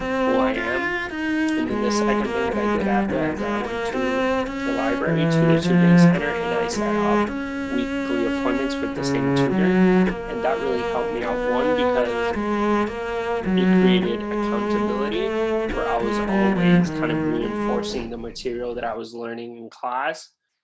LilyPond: \new Staff \with { instrumentName = "cello" } { \time 4/4 \tempo 4 = 107 c'4 f'4 dis'4 gis4 | ais8 gis8 g8 dis8 gis8 ais8 c'4 | cis'4 e4 f4 ais4 | gis4 cis'2. |
cis4 fis4 ais2 | b4. ais8 gis4 ais4 | fis4 gis2 a4 | ais8 gis8 g8 f8 dis4 gis4 | }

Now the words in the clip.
who I am. And then the second thing that I did after is I went to the library to the tutoring center and I set up weekly appointments with the same tutor. And that really helped me out. One, because it created accountability where I was always kind of reinforcing the material that I was learning in class.